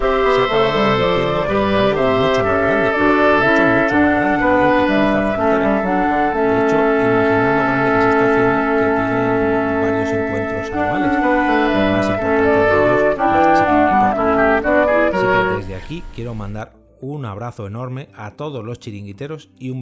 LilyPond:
<<
  \new Staff \with { instrumentName = "flute" } { \time 4/4 \tempo 4 = 123 e''2 d''2 | e''2 d''4 e''4 | fis''2 e''2 | fis''4 e''2.~ |
e''1~ | e''2 fis''2 | e''4. d''4. g''4 | fis''4 e''4 d''4 cis''4 | }
  \new Staff \with { instrumentName = "oboe" } { \time 4/4 c''2. b'4 | c''4 a'2.~ | a'4 b'2 a'4~ | a'1~ |
a'1~ | a'2. b'4~ | b'4 a'2 d'4~ | d'4 e'8 g'8 fis'8 gis'8 ais'4 | }
  \new Staff \with { instrumentName = "clarinet" } { \time 4/4 g'4 a'2 g'4~ | g'2 fis'4 e'4 | d'2. cis'4 | d'4 cis'2.~ |
cis'1~ | cis'2 d'2~ | d'4 cis'4 fis'4 e'4 | a8 b8 cis'4 d'8 e'8 fis'4 | }
  \new Staff \with { instrumentName = "bassoon" } { \time 4/4 c'8 b8 a8 g8 f4 g4 | c4 cis'4 d'4 cis'4 | d'4 b4 g4 a8 g8 | fis8 d8 a2.~ |
a1~ | a2 d'8 cis'8 b8 a8 | g4 a4 d4 cis'16 e8. | d'8 g8 a4 b4 fis4 | }
>>